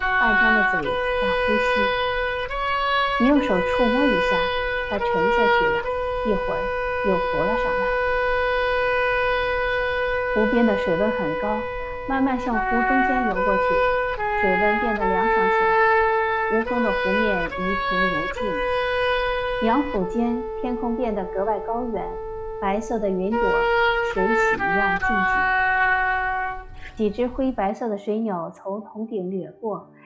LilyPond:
\new Staff \with { instrumentName = "oboe" } { \time 4/4 \tempo 4 = 72 fis'4 b'2 cis''4 | b'2 ais'4 b'4~ | b'1~ | b'2. fis'4 |
b'4 gis'4 a'2 | b'4 cis''4 b'2 | a'1 | ais'4 a'8 g'8 fis'2 | }